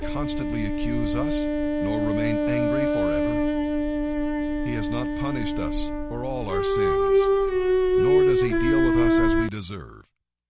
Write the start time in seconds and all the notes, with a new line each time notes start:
0.00 D4
6.49 G4
7.48 F#4
8.50 E4